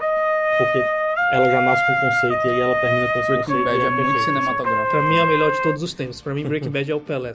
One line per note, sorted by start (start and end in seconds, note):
0.00 1.15 D#5
1.15 2.30 F5
2.30 3.45 D#5
3.48 4.64 C#5
4.64 5.80 C5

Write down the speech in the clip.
Porque ela já nasce com conceito e aí ela termina com esse Breaking conceito. Bad e é, é, muito perfeito, assim. cinematográfico. Pra mim é a melhor de todos os tempos. Pra mim, Breaking Bad é o Pelé.